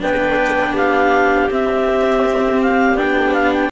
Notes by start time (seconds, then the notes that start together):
0.00 B3 D4 B4 G5
0.73 G4 F5
1.49 C4 E5
2.61 F5
2.94 B3 D4 G5
3.33 F5
3.53 G5